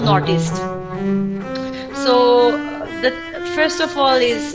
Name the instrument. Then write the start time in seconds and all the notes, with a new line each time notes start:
double bass
0.00 D3
0.24 E3
0.50 F#3
0.95 G3
1.42 C4
1.91 C#4
2.36 D4
2.86 E4
3.34 F4
4.06 E4
4.30 D4